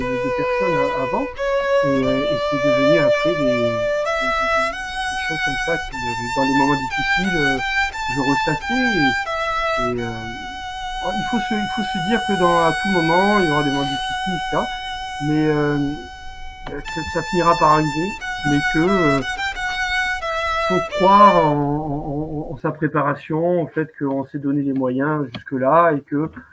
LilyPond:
\new Staff \with { instrumentName = "violin" } { \time 4/4 \tempo 4 = 89 b'2 cis''4 d''4~ | d''2 e''4 fis''4~ | fis''8. a''4. g''8 fis''8 g''8 a''16~ | a''8. g''4 e''4 fis''4~ fis''16~ |
fis''1~ | fis''1~ | fis''4 a''2 fis''4 | e''8 fis''16 g''16 fis''4 e''4 d''4 | }